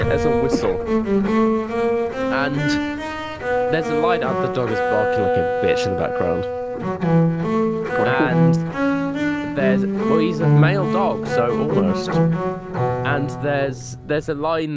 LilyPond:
\new Staff \with { instrumentName = "double bass" } { \time 4/4 \tempo 4 = 141 ais2 a8 g8 a4 | ais4 c'4 d'4 dis'4 | b4 ais4 fis4 b4~ | b1 |
fis8 e4 a4 b4 e8~ | e8 cis'4 d'4 g4 a8~ | a8 d4 a4 b8 a8 g8 | fis8 e8 fis4 b,2 | }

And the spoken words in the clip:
as a whistle. And there's a line out the dog is barking like a bitch in the background. And there's well, he's a male dog, so almost. And there's there's a line